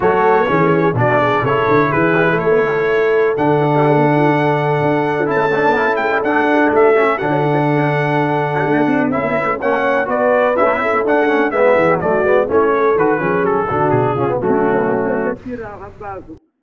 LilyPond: <<
  \new Staff \with { instrumentName = "trumpet" } { \time 4/4 \tempo 4 = 125 cis''2 d''4 cis''4 | b'4 cis''2 fis''4~ | fis''2. a''4~ | a''8 g''8 fis''4 e''4 fis''4~ |
fis''2. e''4 | fis''4 d''4 e''4 fis''4 | e''4 d''4 cis''4 b'4 | a'4 gis'4 fis'2 | }
  \new Staff \with { instrumentName = "horn" } { \time 4/4 a'4 gis'4 fis'8 gis'8 a'4 | gis'4 a'2.~ | a'1~ | a'1~ |
a'2.~ a'8 b'8 | cis''4 b'4. a'4. | b'8 gis'8 fis'4 e'8 a'4 gis'8~ | gis'8 fis'4 f'8 cis'2 | }
  \new Staff \with { instrumentName = "trombone" } { \time 4/4 fis'4 cis'4 d'4 e'4~ | e'2. d'4~ | d'2. e'8 d'8 | e'4 d'4. cis'8 d'4~ |
d'2. e'4 | cis'4 fis'4 e'4 d'8 cis'8 | b4 a8 b8 cis'4 fis'8 cis'8~ | cis'8 d'4 cis'16 b16 a2 | }
  \new Staff \with { instrumentName = "tuba" } { \time 4/4 fis4 e4 b,4 cis8 d8 | e4 a2 d4~ | d2 d'4 cis'4~ | cis'4 d'4 a4 d4~ |
d2 d'4 cis'4 | ais4 b4 cis'4 d'4 | gis8 e8 fis8 gis8 a4 dis8 f8 | fis8 d8 b,8 cis8 fis2 | }
>>